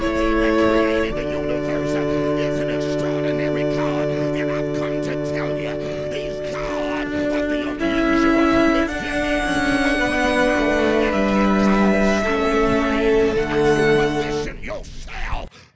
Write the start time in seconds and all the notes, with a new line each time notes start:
0.00 A3 E4 A4 C#5
1.09 D3 F#4 D5
6.68 D4
7.79 C#4 E4 E5
8.87 D4 F#5
9.45 C#4
9.98 B3 B4
10.57 A3
11.12 G3 E5
12.22 A3 C#4 A4
13.34 D3 A3 F#5